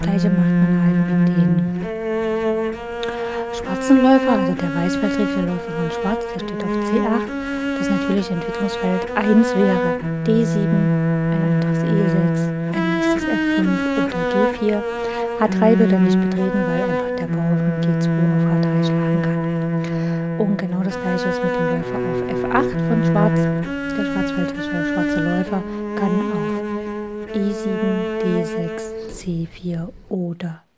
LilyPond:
\new Staff \with { instrumentName = "cello" } { \time 4/4 \tempo 4 = 66 f2 a4 ais4 | c'4 cis'4 ais4 gis4 | cis'4 ais4 b4 e4~ | e2 e'8 dis'8 cis'8 b8 |
ais4 fis4 b4 e4~ | e2. b4 | b,4 e4 cis'4 d'4 | gis2 a2 | }